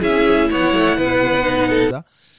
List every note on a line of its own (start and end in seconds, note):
0.00 0.49 C#4
0.00 1.43 E4
0.00 0.48 G#4
0.00 0.50 E5
0.50 0.73 B3
0.50 0.97 C#5
0.50 1.91 F#5
0.73 0.97 A3
0.97 1.91 B3
0.97 1.68 B4
1.43 1.90 D#4
1.69 1.91 A4